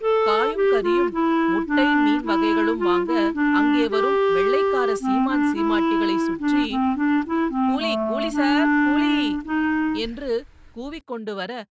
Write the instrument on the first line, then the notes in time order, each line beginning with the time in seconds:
clarinet
0.00 A4
0.55 G4
0.82 F4
1.12 E4
1.66 D4
2.23 E4
2.77 F4
3.05 E4
3.33 D4
3.89 G4
5.00 C4
5.28 D4
5.54 E4
6.38 D4
6.69 C4
6.96 D4
7.26 E4
7.50 C4
7.78 A3
8.31 D4
9.44 D#4